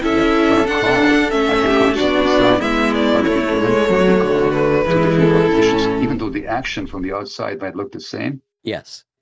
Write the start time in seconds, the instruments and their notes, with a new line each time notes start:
0.00 cello C#4, viola E4, violin A4 E5
0.66 viola D4, cello D4, violin F#5
1.30 cello A3, viola C#4, violin E5
1.64 violin G4
1.94 cello B3, viola D4, violin F#4 D5
2.59 cello G#3, viola B3, violin E4 E5
2.94 violin D5
3.23 viola A3, cello A3, violin C#5
3.57 cello G#3
3.89 cello F#3, violin F#4
4.21 cello D3
4.51 violin B4
4.85 cello E3, viola G#3, violin E4
5.18 violin A4
5.50 cello A2, viola C#4